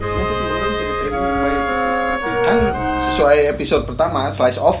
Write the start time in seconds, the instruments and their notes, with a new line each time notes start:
0.00 bassoon G#3, clarinet G#4, oboe C5, flute D#5
1.10 bassoon C#4, oboe C#5, flute F5
1.66 bassoon C4
2.20 bassoon A#3, clarinet A#4, flute F#5
2.72 bassoon G#3, clarinet D#4, oboe C5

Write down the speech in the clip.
Sebenarnya tapi ulang cerita ini baik tuh sih tapi kan sesuai episode pertama slice of